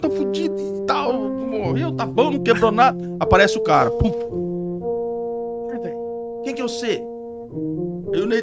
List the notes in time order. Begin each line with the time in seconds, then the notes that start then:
0.01 G3
1.06 C4
1.63 C3
2.15 F3
3.22 A3
3.76 A#3
4.31 F3
4.81 A#3
7.52 D#3
7.76 F3
8.06 G3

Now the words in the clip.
Tô fudido e tal. Morreu, tá bom, não quebrou nada. Aparece o cara. Pum. Ué, velho, quem que é você? Aí o Ney